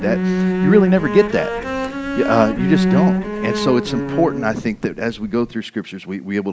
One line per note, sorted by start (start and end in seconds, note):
0.00 0.97 F#3
0.98 1.30 G#3
1.30 1.62 A#3
1.63 1.91 C4
1.91 2.55 C#4
2.57 3.21 F#3
3.23 3.85 G#3
3.85 4.50 C#3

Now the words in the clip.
that, you really never get that. Uh, you just don't. And so it's important, I think, that as we go through scriptures, we, we able